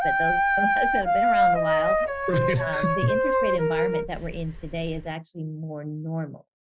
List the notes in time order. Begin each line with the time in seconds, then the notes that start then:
0.00 G5
1.04 F5
1.55 D#5
2.06 C#5
2.30 C5
2.57 C#5
3.07 C5
3.58 A#4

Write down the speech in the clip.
But those of us that have been around a while, right. um, the interest rate environment that we're in today is actually more normal.